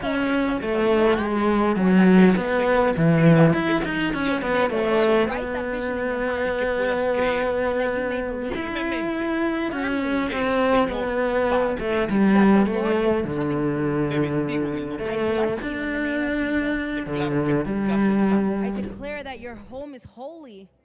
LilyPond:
\new Staff \with { instrumentName = "cello" } { \time 4/4 \tempo 4 = 102 cis'4 a4 gis4 fis4 | b4 e4 e'8 dis'8 cis'8 b8 | a4 b2.~ | b2~ b8 e'4.~ |
e'8 cis'4 c'4 b4. | a8 g4 a4 d4.~ | d4. a4 d'4.~ | d'4 d4 g2 | }